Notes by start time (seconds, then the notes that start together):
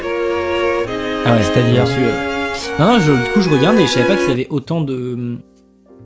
0.00 A#3 F4 A#4 C#5
0.84 C4 D#4 G#4 D#5
1.74 C#4 F5
2.60 A#3 A#4 F#5
3.05 F#4
3.45 B3 B4 G#5
3.92 C#4 F4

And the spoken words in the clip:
Ah ouais. C'est-à-dire non, celui-là- Non, non, je- du coup, je regarde et je savais pas qu'ils avaient autant de.